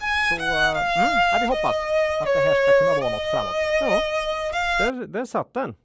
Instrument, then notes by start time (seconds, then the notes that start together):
violin
0.00 G#5
0.39 F#5
0.74 F5
1.51 D#5
2.25 C#5
3.01 D#5
4.52 F5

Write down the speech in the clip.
Så eh, mm, ja, vi hoppas att det här ska kunna vara något framåt. Ja, där, där satt den.